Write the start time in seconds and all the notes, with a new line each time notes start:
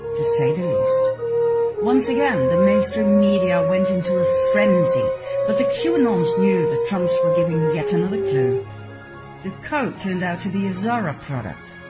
0.00 A#4
0.58 C5
1.18 A#4
1.74 G#4
2.03 A#4
2.30 C5
2.88 C#5
4.03 C5
5.23 C#5
5.76 A#4
6.93 C5
7.50 A#4
7.78 G#4
8.07 G4